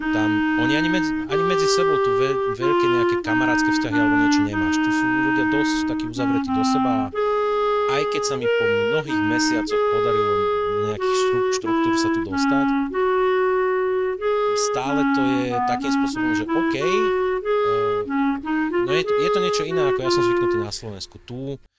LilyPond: \new Staff \with { instrumentName = "clarinet" } { \time 4/4 \tempo 4 = 93 dis'2 g'2 | f'4 dis'4 d'4 dis'4~ | dis'4. cis'8 c'4 gis'4~ | gis'4 ais'4 dis'4 gis'4~ |
gis'4 fis'4 e'4 cis'4 | fis'2 gis'4 cis'4 | b8 cis'8 dis'8 e'8 fis'4 gis'4 | cis'8 dis'8 f'16 fis'16 gis'4 fis'8 f'4 | }